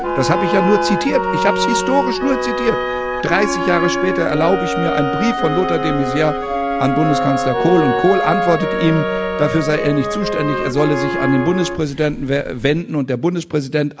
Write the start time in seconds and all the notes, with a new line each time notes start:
0.00 G#3 F4 B4 G#5
1.05 F#3 F#4 A#4 A#5
2.15 B3 D#5 G#5
3.23 C#4 F4 C#5
4.27 A#4 D#5 F#5
5.36 C4 G#4
6.40 C#5 F5
6.48 C#4
7.00 C4
7.51 A#3 F#4 F#5
8.03 G#3 G#4 F5
8.57 F#3 A#4 D#5
9.65 G#3 G#4
10.20 C5
10.47 F#4
10.72 C#3 F4 G#4 C#5